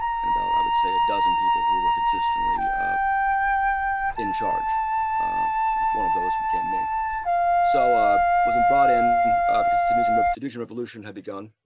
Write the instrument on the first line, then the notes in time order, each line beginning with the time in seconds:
flute
0.00 A#5
2.57 G5
4.15 A5
7.24 F5